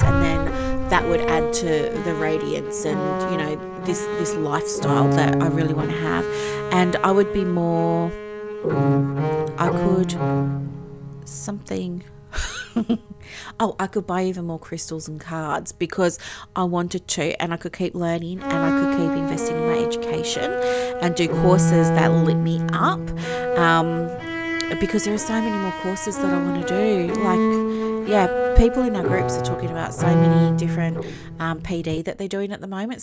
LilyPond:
\new Staff \with { instrumentName = "double bass" } { \time 4/4 \tempo 4 = 62 cis'8 c'8 ais4 gis4 fis4 | gis4 cis4 gis2~ | gis4 cis8 dis8 f8 cis8 gis4~ | gis1~ |
gis2. cis'4 | ais4 b4 e2 | b4 e'4 dis'4 cis'8 b8 | a4 b4 b,4 e4 | }